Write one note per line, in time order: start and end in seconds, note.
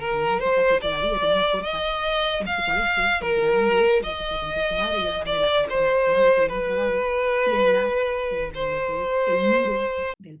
0.00 0.39 A#4
0.39 0.80 C5
0.81 1.62 D5
1.62 2.43 D#5
2.46 3.21 F5
3.21 4.02 A#4
4.03 5.24 D#5
5.26 5.66 D5
5.69 6.48 C5
6.48 8.51 B4
8.54 10.14 C5